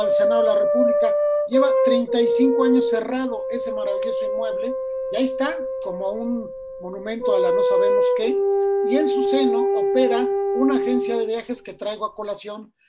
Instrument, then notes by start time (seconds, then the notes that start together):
horn
0.00 D5
1.51 C5
2.06 A#4
3.07 C5
7.19 B4
8.22 G4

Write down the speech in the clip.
al Senado de la República lleva 35 años cerrado ese maravilloso inmueble y ahí está como un monumento a la no sabemos qué y en su seno opera una agencia de viajes que traigo a colación